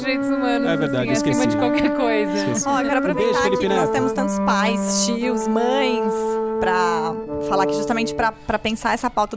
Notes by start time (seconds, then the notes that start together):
0.00 C#4
1.05 D4
2.60 C#4
3.11 B3
3.63 A3
4.14 G3
5.20 A3
7.25 D3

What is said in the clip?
direitos humanos, É verdade, assim, acima esqueci. de qualquer coisa. Esqueci. Ó, eu quero Um aproveitar beijo, Felipe aqui que nós temos tantos pais, tios, mães, pra falar que justamente pra pensar essa pauta